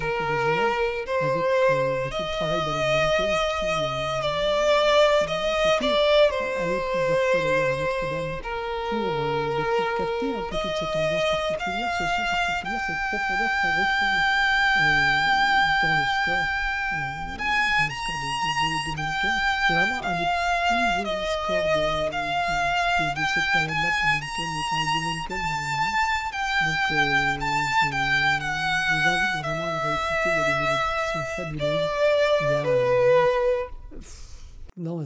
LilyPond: \new Staff \with { instrumentName = "violin" } { \time 4/4 \tempo 4 = 57 ais'4 c''4 dis''2 | d''4 dis''8 d''8 c''2 | ais'2 dis''4 f''4 | g''1~ |
g''8 gis''8 ais''4 g''4 f''4 | dis''4 f''4 g''8 gis''8 ais''4 | a''4 g''4 a''8 g''8 fis''4 | e''2 d''4 b'4 | }